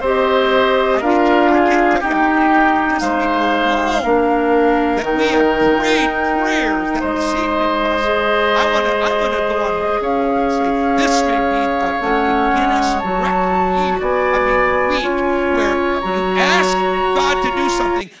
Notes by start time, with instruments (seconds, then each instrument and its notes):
0.00 bassoon C4, clarinet G4, oboe C5
0.06 flute D#5
1.00 bassoon D4, clarinet F4, oboe A#4, flute F5
1.52 oboe G#4
2.00 clarinet D#4, bassoon D#4, oboe G4, flute G5
3.00 bassoon G#3, oboe C5, flute F5
4.03 bassoon A#3, clarinet D4, oboe A#4
5.00 bassoon D#3, clarinet D#4, flute G5
6.00 bassoon D#4
6.99 bassoon G#3, oboe C5, flute D#5
8.02 clarinet G#4
10.00 bassoon C#4, oboe C#5, flute F5
12.00 bassoon A3, clarinet C#4, flute F#5
12.52 bassoon G#3
12.98 bassoon F#3, clarinet F#4, flute A5
13.99 bassoon B3, oboe D5, flute G#5
15.01 bassoon C#4, clarinet F4, oboe C#5
16.00 bassoon F#3, clarinet F#4, flute A#5
17.02 bassoon F#4
17.48 bassoon F4, clarinet F4